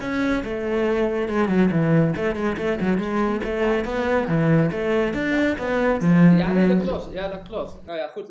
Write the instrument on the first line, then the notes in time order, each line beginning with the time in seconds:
cello
0.00 C#4
0.44 A3
1.28 G#3
1.48 F#3
1.71 E3
2.16 A3
2.35 G#3
2.57 A3
2.80 F#3
2.97 G#3
3.44 A3
3.85 B3
4.27 E3
4.71 A3
5.13 D4
5.58 B3
6.00 F3
6.45 F#3